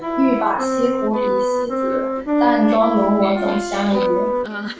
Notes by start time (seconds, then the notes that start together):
0.00 E4
0.57 C4
1.11 B3
1.68 C4
2.25 D4
2.79 E4
3.35 F4
3.91 B3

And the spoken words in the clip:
“欲把西湖比西子，淡妆浓抹总相宜”。嗯。